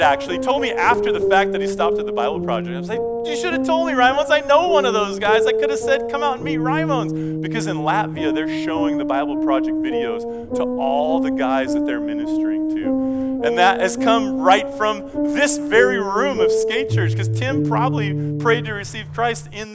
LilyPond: \new Staff \with { instrumentName = "tuba" } { \time 4/4 \tempo 4 = 103 cis'8 c'8 ais8 gis8 g4 gis4 | f4 ais4 c'4 cis'4 | g4 a4 ais4 dis4~ | dis2 dis'4 d'4 |
dis'4 ais4 b4 c'4 | d'4 dis'4 c'4 ais4 | c'4 cis'4 d'4 g4 | a4 a,4 d2 | }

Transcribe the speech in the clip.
actually. He told me after the fact that he stopped at the Bible Project. I was like, you should have told me, Raimons. I know one of those guys. I could have said, come out and meet Raimons. Because in Latvia, they're showing the Bible Project videos to all the guys that they're ministering to. And that has come right from this very room of Skate Church, because Tim probably prayed to receive Christ in